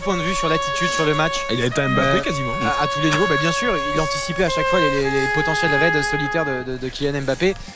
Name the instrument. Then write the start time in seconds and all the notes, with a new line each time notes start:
oboe
0.00 C#5
1.70 D#5
2.23 C#5
4.46 C5
5.03 G#4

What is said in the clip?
point de vue sur l'attitude, sur le match. Il a été un Mbappé Euh, quasiment. À, à tous les niveaux, bah, bien sûr, il anticipait à chaque fois les, les- les potentiels raids solitaires de, de- de Kylian Mbappé.